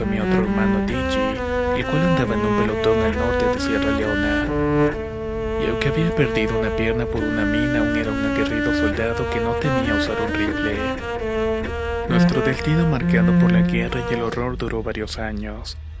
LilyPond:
\new Staff \with { instrumentName = "cello" } { \time 4/4 \tempo 4 = 134 g8 fis8 g4 c'4 b4 | c'4 gis4 a4 b4 | cis'4 d'4 d4 a4~ | a1 |
d'2 cis'4 d'4 | ais4. c'8 d'8 ais8 dis'8 d'8 | c'8 ais8 a4 ais4 f8 a8 | ais4 f2 ais4 | }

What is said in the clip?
a mi otro hermano Digi, el cual andaba en un pelotón al norte de Sierra Leona. Y aunque había perdido una pierna por una mina, aún era un aguerrido soldado que no temía usar un rifle. Nuestro destino marcado por la guerra y el horror duró varios años,